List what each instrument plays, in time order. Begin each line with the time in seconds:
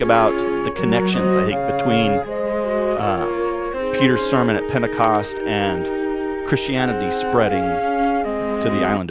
0.00 cello C#4, viola F4, horn G#4, flute C#5
0.74 cello F#3, viola F#4, horn A#4
1.11 horn C5, flute D#5
1.48 cello C#3, viola G#4, horn C#5, flute F5
2.24 cello G#3, horn C5, flute D#5
2.64 viola F#4
2.99 cello A#3, viola F4, horn A#4, flute C#5
3.72 cello C4, viola D#4, horn G#4, flute C5
4.12 cello C#4
4.50 cello D#4, flute A#4
5.27 horn G4
6.74 cello C4, horn G#4, flute F#5
7.49 viola C#4, cello C#4, flute F5
8.24 cello G#3, viola C4, flute D#5
8.60 horn F#4